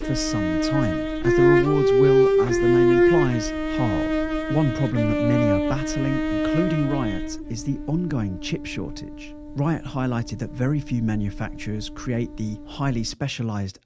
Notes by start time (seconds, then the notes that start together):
0.01 D#4
1.24 F4
1.64 G4
2.48 F4
3.29 D#4
4.94 D4
5.76 D#4
7.40 D4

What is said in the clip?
for some time, as the rewards will, as the name implies, halve. One problem that many are battling, including Riot, is the ongoing chip shortage. Riot highlighted that very few manufacturers create the highly specialized